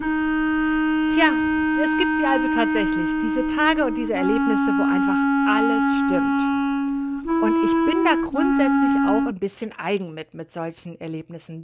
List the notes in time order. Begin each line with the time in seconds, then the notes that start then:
0.00 D#4
4.12 C#4
7.24 E4
8.29 C#4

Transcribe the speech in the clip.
Tja, es gibt sie also tatsächlich, diese Tage und diese Erlebnisse, wo einfach alles stimmt. Und ich bin da grundsätzlich auch ein bisschen eigen mit, mit solchen Erlebnissen.